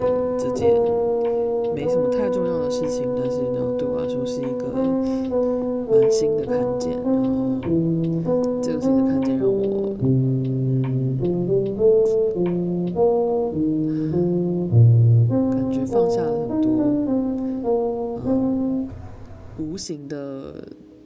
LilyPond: \new Staff \with { instrumentName = "tuba" } { \time 4/4 \tempo 4 = 102 b4 ais2 b4~ | b1 | c'4 b4 a4 b4 | c'4 e4 b4 c'4 |
g4 c2 f8 g8 | a4 f4 ais4 dis4 | f4 ais,4 c'4 ais4 | dis'8 d'8 c'4 ais4 c'4 | }